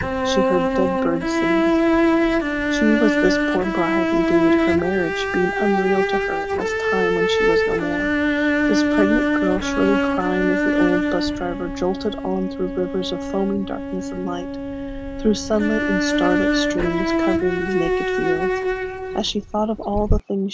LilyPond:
\new Staff \with { instrumentName = "cello" } { \time 4/4 \tempo 4 = 100 c'2 e'2 | d'2 e'2 | g'2. a'4~ | a'4 d'2. |
cis'4 d'2 cis'4~ | cis'1~ | cis'2 d'2 | e'4 fis'2. | }